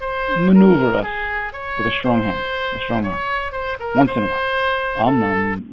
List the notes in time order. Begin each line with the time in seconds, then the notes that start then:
0.00 C5
0.54 A#4
1.02 G#4
1.52 C#5
2.04 C5
3.02 C#5
3.52 C5
3.79 A#4
4.06 C5
5.06 A4